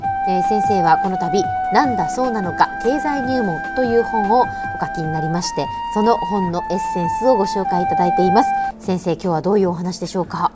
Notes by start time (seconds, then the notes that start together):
0.00 G5
1.07 F#5
2.19 G5
5.41 A#5
6.55 A5
7.63 G5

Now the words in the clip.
えー、先生はこの度なんだそうなのか経済入門という本をお書きになりましてその本のエッセンスをご紹介いただいています。先生今日はどういうお話でしょうか？